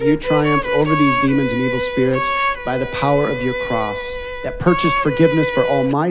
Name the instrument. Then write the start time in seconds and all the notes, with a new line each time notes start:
viola
0.00 A#4
0.23 B4
0.44 C#5
0.63 B4
0.85 C#5
1.28 B4
2.14 C#5
2.54 B4
4.67 C#5
5.06 B4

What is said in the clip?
you triumphed over these demons and evil spirits by the power of your cross that purchased forgiveness for all my